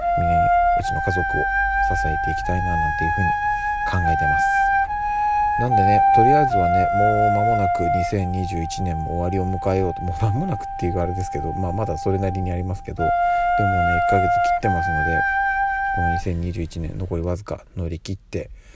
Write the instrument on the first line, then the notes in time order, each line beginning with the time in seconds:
flute
0.00 F5
0.81 G5
2.42 G#5
4.04 G5
4.86 G#5
5.68 G5
6.49 F5
8.12 G5
12.97 F5
14.62 G5